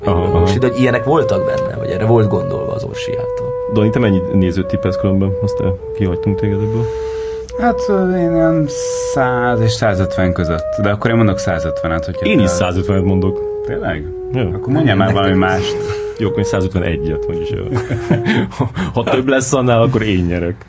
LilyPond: \new Staff \with { instrumentName = "horn" } { \time 4/4 \tempo 4 = 104 gis'4 cis''4 c''4 cis''4~ | cis''4 b'2. | cis''4 b'4 a'2~ | a'4 b'4 cis''4 b'4~ |
b'4 cis''4 dis''4 cis''4~ | cis''4 c''4 gis'2 | fis'2 gis'2 | ais'4 gis'4. fis'8 f'4 | }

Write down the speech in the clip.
Aha, aha. De hogy ilyenek voltak benne, vagy erre volt gondolva az Orsi által. Dani, te mennyi nézőt tippelsz különben? Azt kihagytunk téged ebből. Hát én olyan 100 és 150 között. De akkor én mondok 150-et, hogyha... Én is te- 150-et mondok. Tényleg? Ja. Akkor mondjál már valami mást. Jó, akkor én 151-et, vagyis ha több lesz annál, akkor én nyerek.